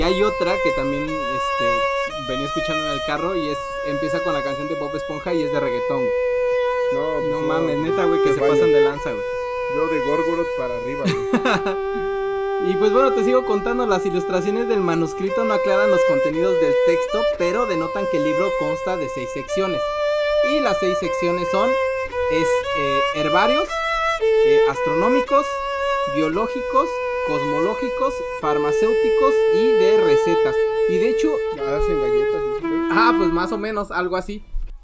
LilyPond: \new Staff \with { instrumentName = "violin" } { \time 4/4 \tempo 4 = 57 c''4 cis''4 dis''4 cis''4~ | cis''4 b'2~ b'8 g'8 | a'8 b'2 g'4.~ | g'2~ g'8 c''4 b'8~ |
b'16 d''16 c''2 d''4. | c''4 b'8 cis''8 d''8 e''8 a'8 b'8 | cis''4 b'2 a'4~ | a'2 gis'4 e'4 | }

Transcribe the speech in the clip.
hay otra que también, este, venía escuchando en el carro y es, empieza con la canción de Bob Esponja y es de reggaetón, güey. No, pues No mames, neta, güey, que se fallo. pasan de lanza, güey. Yo de Gorgoroth para arriba, güey. Y pues bueno, te sigo contando, las ilustraciones del manuscrito no aclaran los contenidos del texto, pero denotan que el libro consta de seis secciones. Y las seis secciones son, es, eh, herbarios, eh, astronómicos, biológicos, cosmológicos, farmacéuticos y de recetas. Y de hecho, Hacen galletas y ese pedo. ah, pues más o menos algo así.